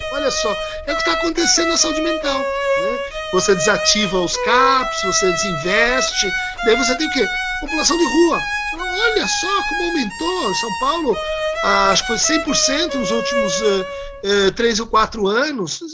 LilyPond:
\new Staff \with { instrumentName = "violin" } { \time 4/4 \tempo 4 = 135 dis''2 e''4 fis''8 e''8 | dis''4 cis''2 dis''4~ | dis''4.~ dis''16 b'4 e''4~ e''16~ | e''8. dis''8 e''8 fis''4 f''4 fis''16~ |
fis''4~ fis''16 gis''8 ais''4 gis''4 fis''16~ | fis''8. gis''2 ais''4~ ais''16~ | ais''4 dis''4 e''4 fis''8 e''8 | dis''4 cis''2. | }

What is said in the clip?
Olha só, é o que está acontecendo na saúde mental. Né? Você desativa os CAPs, você desinveste, daí você tem o quê? População de rua. Olha só como aumentou. São Paulo, acho que foi 100% nos últimos uh, uh, três ou quatro anos.